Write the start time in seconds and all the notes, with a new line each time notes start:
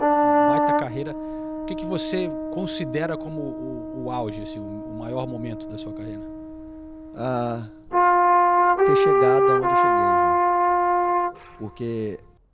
0.00 D4
0.82 D#4
7.92 F4
8.77 G4
9.62 F4